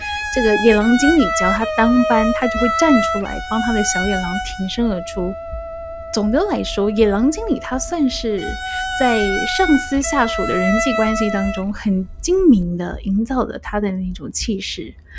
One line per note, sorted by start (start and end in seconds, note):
0.00 0.80 G#5
0.80 1.19 F#5
1.19 1.59 E5
1.61 2.41 D#5
2.41 3.21 E5
3.25 4.81 F#5
4.81 8.37 E5
8.37 9.97 F#5
10.03 11.63 E5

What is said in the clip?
这个野狼经理只要他当班，他就会站出来帮他的小野狼挺身而出。总的来说，野狼经理他算是在上司下属的人际关系当中很精明的营造了他的那种气势，